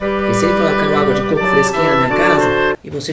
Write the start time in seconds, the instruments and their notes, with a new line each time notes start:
0.00 bassoon G3, clarinet G4, oboe B4, flute D5
1.36 bassoon F#3, oboe D5, flute A5
1.72 bassoon E3, oboe E5
2.07 bassoon D3, clarinet F#4, oboe D5
2.39 oboe C5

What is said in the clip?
Porque se ele falar, eu quero água de coco fresquinha na minha casa, e você